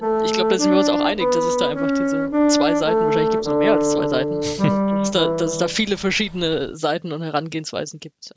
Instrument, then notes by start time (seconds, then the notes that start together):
bassoon
0.00 A3
0.57 D4
1.18 B3
1.72 C#4
2.31 D4
2.84 A3
3.44 D3
4.57 G3
5.13 E3